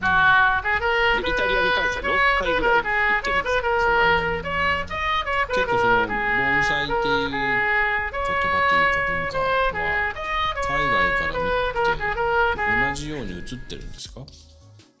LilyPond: \new Staff \with { instrumentName = "oboe" } { \time 4/4 \tempo 4 = 148 fis'4. gis'8 ais'4 b'4~ | b'4 cis''4 b'8 ais'8 gis'4 | cis''8 b'8 ais'2 cis''4 | dis''4 cis''8 b'8 ais'4 gis'4~ |
gis'4 ais'4 gis'2 | cis''2. c''4 | gis'4 dis''4 cis''2 | b'4 ais'8 gis'8 ais'4 gis'4 | }